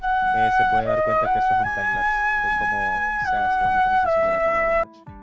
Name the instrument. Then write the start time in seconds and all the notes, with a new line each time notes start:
flute
0.00 F#5
0.85 D#5
1.24 F#5
1.63 G#5
3.25 F#5
4.05 E5